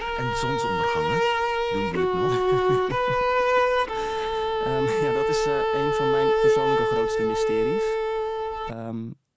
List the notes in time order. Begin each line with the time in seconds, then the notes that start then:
0.00 A#4
1.95 F#4
2.90 B4
3.88 A4